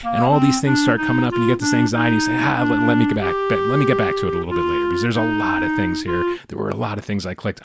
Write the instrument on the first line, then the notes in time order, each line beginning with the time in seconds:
clarinet
0.03 A#3
0.30 C4
0.64 D4
0.95 D#4
1.29 F4
1.58 D4
1.91 D#4
2.54 D4
3.19 G4
4.47 F4
5.11 D#4
6.03 F4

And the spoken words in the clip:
And all these things start coming up and you get this anxiety and you say, ah, let, let me get back, let me get back back to it a little bit later because there's a lot of things here. There were a lot of things I clicked.